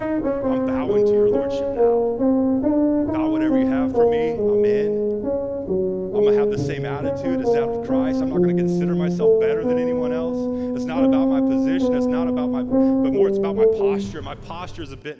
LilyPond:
\new Staff \with { instrumentName = "tuba" } { \time 4/4 \tempo 4 = 137 dis'8 cis'8 c'4 gis4 cis'4 | ais4 c'4 d'4 dis'4 | c'4 ais4 gis2 | cis'4 fis4 gis4 cis4 |
cis'8 c'8 ais4 c'4 f4~ | f4 a4 b2~ | b4 c'2 b4~ | b4 c'4 g4 a8 g8 | }